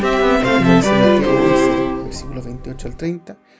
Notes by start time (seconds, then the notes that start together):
0.00 C4 G4 E5
0.20 B3
0.41 A3 C5 F5
0.60 F3 A4 E5
0.82 G3 G4 B4 D5
1.02 F4
1.20 C3 E4 G4 C5